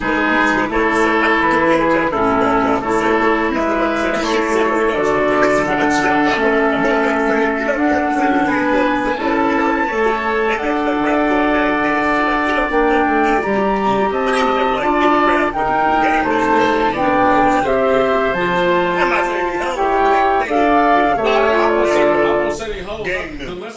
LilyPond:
<<
  \new Staff \with { instrumentName = "flute" } { \time 4/4 \tempo 4 = 85 b'4 cis''4 b'4 a'4 | cis''4 e''4 cis''4 d''4 | fis''4 e''2 fis''4 | gis''4 a''2 fis''4~ |
fis''2 g''4 ais''4 | a''2 g''4 a''4 | g''4 e''4 a''2 | g''4 f''4 e''8. d''4~ d''16 | }
  \new Staff \with { instrumentName = "oboe" } { \time 4/4 gis'4 a'4. gis'8 e'4 | a'4 b'4 a'2~ | a'1 | b'4 a'4 cis''4 d''4~ |
d''1 | dis''4 d''4 ais'4 c''4 | d''4 c''2. | cis''4 d''4 cis''4 a'4 | }
  \new Staff \with { instrumentName = "clarinet" } { \time 4/4 dis'4 e'2 cis'4 | e'2. fis'4 | d'4 cis'2 d'4~ | d'4 e'4 a'2~ |
a'2 d'4 g'4~ | g'4 f'4 dis'2 | d'4 g'4 f'2 | g'4 a'4 g'8 f'4. | }
  \new Staff \with { instrumentName = "bassoon" } { \time 4/4 gis4 a4 e4 a,4 | a4 gis4 a4 d4~ | d4 a2 d'8 cis'8 | b4 cis'4 a4 d'4~ |
d'2 ais8 a8 g4 | c'4 d'4 dis'4 a4 | b4 c'4 f4 f'4 | e'4 d'4 a4 d4 | }
>>